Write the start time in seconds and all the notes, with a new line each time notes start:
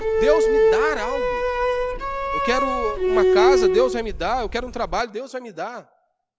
0.00 A4
0.96 B4
2.00 C#5
2.96 F#4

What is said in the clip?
Deus me dar algo. Eu quero uma casa, Deus vai me dar. Eu quero um trabalho, Deus vai me dar.